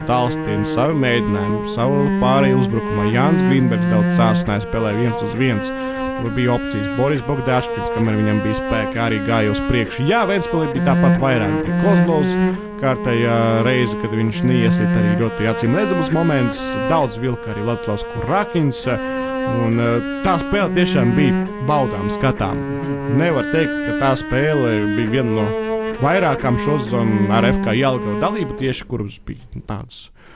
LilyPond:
\new Staff \with { instrumentName = "cello" } { \time 4/4 \tempo 4 = 67 dis4 gis4 g4 gis8 fis8 | f4 ais4 c'4 cis'4 | ais4 c'4 cis'4 ais4 | f8 dis8 f8 fis8 gis2 |
f4 ais8 c'8 cis'8 c'8 ais4~ | ais4 c'4 cis'4 fis4 | gis4 cis4 d'4 dis'4 | a4 ais8 gis8 g4 gis4 | }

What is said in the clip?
Talstīna, savu mēģinājumu, savu pārēju uzbrukumā. Jānis Grīnbergs daudz sāsināja, spēlēja viens uz viens. Tur bija opcijas. Boris Bogdāškins, kamēr viņam bija spēki, arī gāja uz priekšu. Jā, Vēnspēlī bija tāpat vairāk, bija Kozlovs kārtējā reize, kad viņš neiesit arī ļoti acīm redzamus momentus. Daudz vilka arī Latvijas Kurakins. Un uh, tā spēle tiešām bija baudām, skatām. -hmm. Nevar teikt, ka tā spēle bija viena no vairākām šo zonu ar FK Jālgava dalību tieši, kuras bija nu, tādas